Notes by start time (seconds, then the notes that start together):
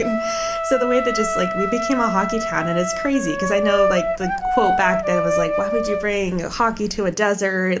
0.00 E5
3.11 C#5
3.54 D5
3.95 E5
4.19 F#5
4.28 G5
4.39 F#5
4.81 E5
5.02 D5